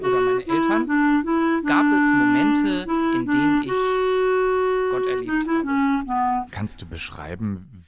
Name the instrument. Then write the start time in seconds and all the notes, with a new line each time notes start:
clarinet
0.00 F#4
0.46 E4
0.85 D4
1.23 E4
1.62 D4
2.85 E4
3.24 D4
3.65 F#4
5.24 D#4
5.44 E4
5.63 C#4
6.05 B3